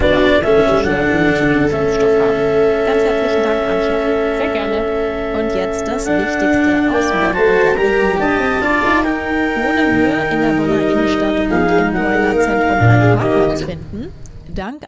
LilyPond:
<<
  \new Staff \with { instrumentName = "clarinet" } { \time 4/4 \tempo 4 = 141 d''4 e''4 fis''2 | e''1~ | e''1~ | e''2~ e''16 fis''4.~ fis''16~ |
fis''16 g''4 a''4 ais''4 a''8.~ | a''4~ a''16 g''2~ g''8.~ | g''4 dis''2 f''4 | fis''4 f''2 dis''4 | }
  \new Staff \with { instrumentName = "viola" } { \time 4/4 fis'4 a'2.~ | a'1~ | a'1~ | a'1~ |
a'16 d''4 c''4 ais'4 dis''8.~ | dis''16 d''4 ais'2~ ais'8.~ | ais'2. gis'4 | ais'2~ ais'8 gis'8 g'4 | }
  \new Staff \with { instrumentName = "cello" } { \time 4/4 d'4 cis'4 d'2 | cis'1~ | cis'1~ | cis'2~ cis'16 d'4.~ d'16~ |
d'8. e'8 fis'4 g'4.~ g'16~ | g'16 f'4 dis'2~ dis'8.~ | dis'1~ | dis'2 d'4 ais4 | }
  \new Staff \with { instrumentName = "tuba" } { \time 4/4 b4 a8 g8 fis8 e8 d4 | a1~ | a1~ | a2~ a16 d'4.~ d'16~ |
d'16 ais4 a4 g4 d'8 c'16~ | c'16 d'8 dis'2~ dis'8 dis8.~ | dis4 g2 f4 | fis8 gis8 ais4 ais,4 dis4 | }
>>